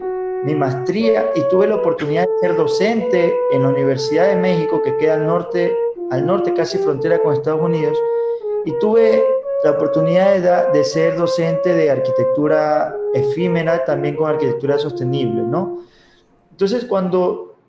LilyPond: \new Staff \with { instrumentName = "horn" } { \time 4/4 \tempo 4 = 121 fis'2 cis''4. b'8 | a'2 b'2 | a'2. ais'4 | f'4. g'8 a'4 ais'4~ |
ais'4 gis'8 ais'8 c''4 cis''4~ | cis''4 c''4 cis''8 c''8 cis''4 | c''4 cis''8 dis''8 gis'4 ais'8 c''8 | f'8 ais'4 a'8 f'2 | }